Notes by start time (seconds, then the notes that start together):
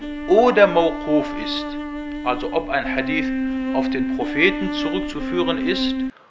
0.00 D4
2.80 C4
4.20 D4
5.18 C4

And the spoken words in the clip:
oder mawquf ist. Also ob ein Hadith auf den Propheten zurückzuführen ist